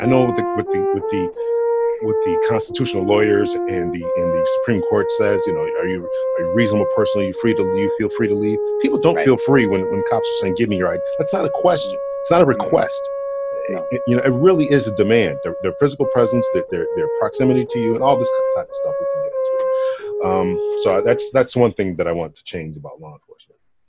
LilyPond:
\new Staff \with { instrumentName = "horn" } { \time 4/4 \tempo 4 = 90 f'4 g'8 a'8 ais'4 a'4 | f'2 c''4 ais'4~ | ais'4 c''2 ais'4 | gis'2 ais'2 |
cis''1~ | cis''1 | c''4 ais'4 gis'8 ais'8 c''4 | cis''4 c''4 gis'2 | }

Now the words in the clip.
I know with the, with the, with the, what the constitutional lawyers and the and the Supreme Court says. You know, are you are you reasonable person? Are you free to you feel free to leave? People don't right. feel free when when cops are saying, "Give me your ID." That's not a question. It's not a request. No. It, you know, it really is a demand. Their, their physical presence, their, their, their proximity to you, and all this type of stuff we can get into. Um, so that's that's one thing that I want to change about law enforcement.